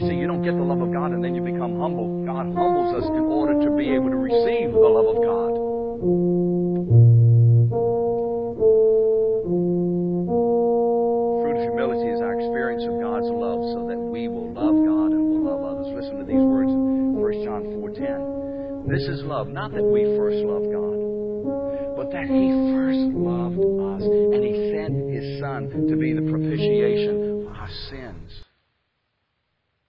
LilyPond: \new Staff \with { instrumentName = "tuba" } { \time 4/4 \tempo 4 = 70 f2. f'8 dis'8 | d'8 c'8 ais8 a8 ais4 f4 | ais,4 ais4 a4 f4 | ais1~ |
ais4 dis'4 cis'4 c'4 | gis4 cis'4 cis4 gis4~ | gis4 cis'4 c'4 f8 g8 | gis4 cis4 dis4 gis4 | }